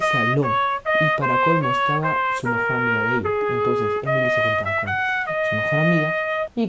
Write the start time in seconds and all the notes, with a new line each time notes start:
0.00 D#5
0.42 C#5
0.85 D#5
1.21 C5
1.61 C#5
2.03 C5
2.45 A#4
3.24 G#4
4.05 D#5
4.64 E5
4.86 F#5
5.26 D#5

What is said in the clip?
salón. Y para colmo estaba su mejor amiga de ella. Entonces Emily se juntaba con su mejor amiga y